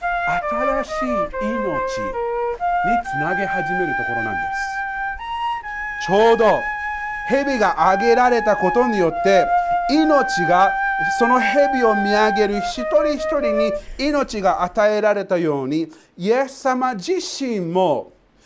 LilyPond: \new Staff \with { instrumentName = "flute" } { \time 4/4 \tempo 4 = 139 f''4 d''4 dis''8 d''8 c''4~ | c''4 ais'4 f''4 g''4~ | g''1 | ais''4 gis''2.~ |
gis''2 g''4 gis''4~ | gis''4 f''2 g''4~ | g''1~ | g''4 f''8 dis''8 d''8 dis''8 d''4 | }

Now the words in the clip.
新しい命につなげ始めるところなんです。ちょうど蛇が挙げられたことによって命がその蛇を見上げる一人一人に命が与えられたようにイエス様自身も